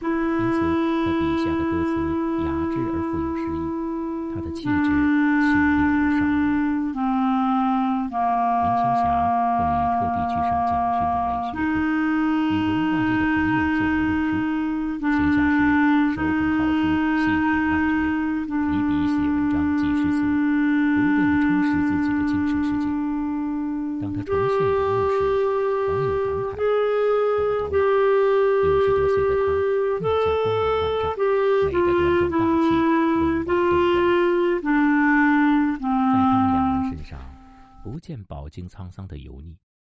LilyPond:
\new Staff \with { instrumentName = "clarinet" } { \time 4/4 \tempo 4 = 52 e'1 | d'2 c'4 ais4~ | ais2 dis'2~ | dis'4 d'4 dis'2 |
d'1~ | d'4 g'2 gis'4 | g'2 a'4 g'8 f'8 | e'4 f'4 d'4 c'4 | }